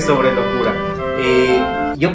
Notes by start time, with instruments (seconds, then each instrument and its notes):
0.00 bassoon G3, clarinet G4, oboe B4, flute D5
0.97 bassoon C4, oboe C5, flute E5
1.22 bassoon A#3
1.46 bassoon A3, clarinet C4, flute F5
1.73 clarinet D4